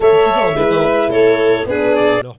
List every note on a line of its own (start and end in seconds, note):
0.00 0.54 A3
0.00 0.53 A4
0.00 0.56 C#5
0.00 1.11 E5
0.54 1.09 G#3
0.54 1.66 E4
0.54 1.09 B4
1.09 1.64 A3
1.09 1.65 A4
1.09 1.67 C#5
1.65 2.21 B3
1.65 2.22 D4
1.65 2.22 G#4
1.65 1.95 B4
1.95 2.22 D5